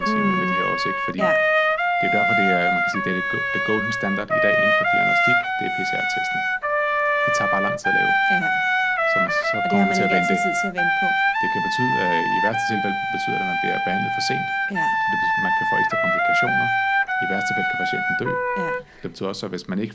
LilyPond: \new Staff \with { instrumentName = "trumpet" } { \time 4/4 \tempo 4 = 102 cis''2 dis''4 f''4~ | f''4 cis''2~ cis''16 dis''8.~ | dis''16 f''4 fis''2 d''8.~ | d''4~ d''16 g''4 fis''4 e''8 d''16 |
e''16 f''2 g''4 a''8.~ | a''4~ a''16 g''2~ g''8.~ | g''4 a''2 e''8 f''8 | g''4 fis''2 b'4 | }